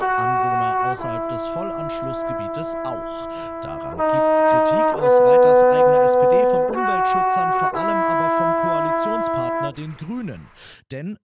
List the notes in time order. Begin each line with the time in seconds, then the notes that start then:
0.00 F#4
0.98 E4
3.97 D#4
4.98 B3
6.74 F#4
7.73 E4